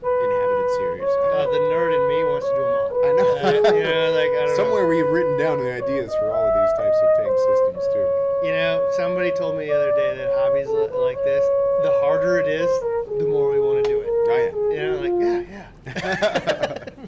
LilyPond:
\new Staff \with { instrumentName = "horn" } { \time 4/4 \tempo 4 = 124 b'2 cis''4 b'4~ | b'4 cis''4 b'4 gis'4 | b'1 | cis''8 dis''8 e''4 dis''4 c''4 |
cis''1 | d''4 cis''4 a'8 b'8 cis''4~ | cis''2 c''8 ais'8 gis'4~ | gis'4 ais'4 gis'8 fis'8 f'4 | }